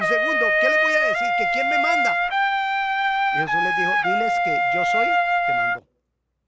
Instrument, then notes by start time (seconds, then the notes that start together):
trumpet
0.00 D#5
1.14 F5
2.30 G5
3.46 G#5
4.03 F5